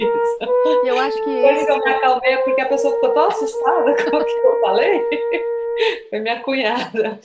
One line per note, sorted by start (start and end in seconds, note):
0.00 0.41 A#4
0.45 0.87 B4
0.87 2.19 A4
2.21 2.66 C5
2.67 3.33 A#4
3.33 3.52 A4
3.52 6.05 A#4